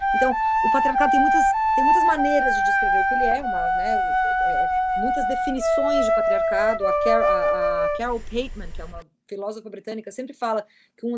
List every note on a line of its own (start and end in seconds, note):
0.00 0.31 G5
0.31 0.93 A5
0.93 1.52 G5
1.52 2.14 A5
2.16 3.40 G5
3.40 5.56 F#5
5.56 6.78 E5
6.78 8.02 D5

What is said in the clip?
Então, o patriarcado tem muitas, tem muitas maneiras de descrever o que ele é, uma, né, é, muitas definições de patriarcado. A, Car a, a Carol Pateman, que é uma filósofa britânica, sempre fala que uma